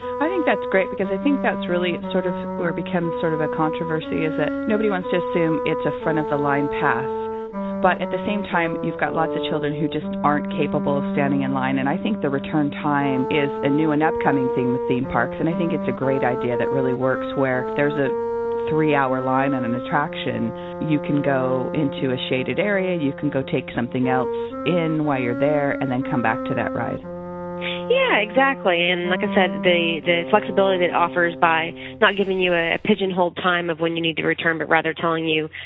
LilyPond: \new Staff \with { instrumentName = "bassoon" } { \time 4/4 \tempo 4 = 60 b4 g4 fis4 b4 | cis'4 b4 a4. g8 | fis8 e8 d4 g2~ | g4 a4 ais4 f8 g8 |
a8 ais8 c'8 a8 ais4 c'4 | f1 | ais8 c'8 cis'4 c'4 f4~ | f4 g4 c2 | }